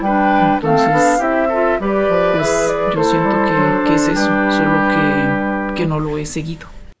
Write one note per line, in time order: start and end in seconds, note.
0.00 0.59 G3
0.00 0.61 D4
0.00 0.62 B4
0.00 0.60 G5
0.61 0.91 A3
0.61 0.90 C4
0.61 1.18 A4
0.61 1.21 F5
0.90 1.19 B3
0.90 1.18 D4
1.18 1.78 C4
1.18 1.48 E4
1.18 1.47 G4
1.18 1.80 E5
1.48 1.80 F4
1.48 1.77 A4
1.79 2.08 G3
1.79 2.38 G4
1.79 2.97 B4
1.79 2.38 D5
2.08 2.37 F3
2.37 2.94 E3
2.37 2.96 G#4
2.37 2.67 E5
2.67 2.95 D5
2.94 3.23 A3
2.94 3.52 E4
2.94 4.14 A4
2.94 4.13 C5
3.23 3.52 G3
3.52 3.82 F#3
3.52 5.88 D4
3.82 4.12 D3
4.13 5.93 G3
4.13 5.90 G4
4.13 5.90 B4